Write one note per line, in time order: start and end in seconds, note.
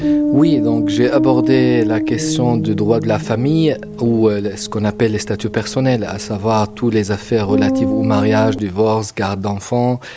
0.00 1.07 D4
1.07 2.14 D#4
2.14 3.21 D#3
3.21 7.48 G#3
7.48 8.55 C4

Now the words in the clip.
Oui, donc j'ai abordé la question du droit de la famille ou euh, ce qu'on appelle les statuts personnels, à savoir toutes les affaires relatives au mariage, divorce, garde d'enfants